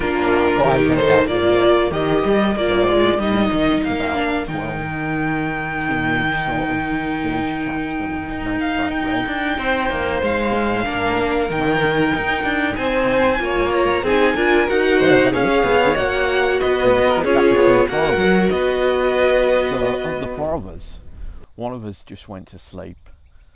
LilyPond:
<<
  \new Staff \with { instrumentName = "violin" } { \time 4/4 \tempo 4 = 94 ais'4. c''8 d''4 dis''4 | d''4 dis''4 f''4 g''4~ | g''1~ | g''4. f''8 g''2 |
f''2 g''2 | gis''4. ais''8 gis''4 fis''4 | f''4 fis''4 dis''4 cis''4 | fis''4 dis''2. | }
  \new Staff \with { instrumentName = "violin" } { \time 4/4 f'4 g'8 a'8 ais'2~ | ais'1~ | ais'1~ | ais'2. c''4~ |
c''4 ais'2. | c''4 cis''4 gis'8 ais'4 c''8 | cis''2 b'8. ais'16 gis'4 | ais'4 b'2. | }
  \new Staff \with { instrumentName = "viola" } { \time 4/4 d'4 dis'4 f'4 g'4 | f'4 dis'4. d'8 dis'4~ | dis'1~ | dis'1~ |
dis'4 d'4 dis'2~ | dis'4 f'4 dis'8 f'8 fis'4 | gis'4 fis'2 f'4 | fis'1 | }
  \new Staff \with { instrumentName = "cello" } { \time 4/4 ais4 dis4 ais4 dis8 g8 | ais8 gis8 g8 dis8 ais4 dis4~ | dis1~ | dis4 dis'4. d'8 c'8 ais8 |
gis4 ais4 dis4 dis'8 d'8 | c'4 ais4 c'8 d'8 dis'4 | cis'8 b8 ais4 b4 cis'8 b8 | ais8 fis8 b2. | }
>>